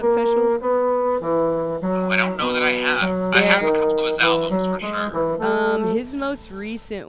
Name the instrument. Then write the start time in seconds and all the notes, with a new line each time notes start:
bassoon
0.00 A#3
0.60 B3
1.20 E3
1.81 F#3
2.37 B2
3.00 F#3
3.59 D#3
4.19 E3
4.49 F#3
4.81 G#3
5.12 E3
5.38 A3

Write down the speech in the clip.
up specials? Oh, I don't know that I have. I have a couple of his albums for sure. Um, his most recent